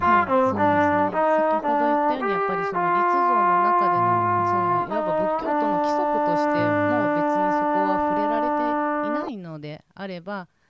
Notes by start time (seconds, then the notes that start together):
0.00 F4
0.27 C4
0.57 D4
1.12 D#4
1.62 D4
2.20 G4
2.73 F4
4.89 D#4
5.45 D4